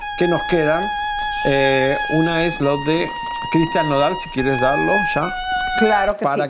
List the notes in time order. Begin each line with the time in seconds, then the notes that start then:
0.00 G#5
2.62 A#5
4.37 G#5
5.22 F#5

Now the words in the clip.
que nos quedan. Eh, una es lo de Cristian Nodal, si quieres darlo ya. Claro que para sí.